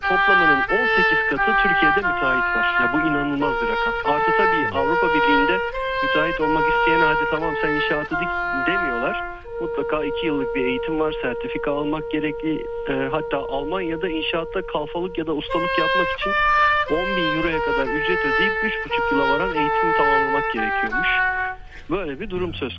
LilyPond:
\new Staff \with { instrumentName = "oboe" } { \time 4/4 \tempo 4 = 89 g'4 a'4 g'4 f'4~ | f'4 ais'4 a'4 ais'4~ | ais'8 c''4 ais'4. a'4 | f'2 ais'2~ |
ais'1~ | ais'2. c''4 | d''4 c''4 ais'8 a'4. | ais'4 a'4. g'8 fis'4 | }